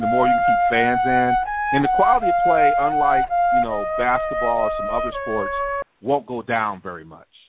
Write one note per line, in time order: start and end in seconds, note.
0.00 0.71 F5
0.71 1.44 F#5
1.45 1.81 G#5
1.82 2.18 F#5
2.20 2.89 F5
2.89 3.26 F#5
3.28 3.65 F5
3.67 5.12 D#5
5.12 5.82 C#5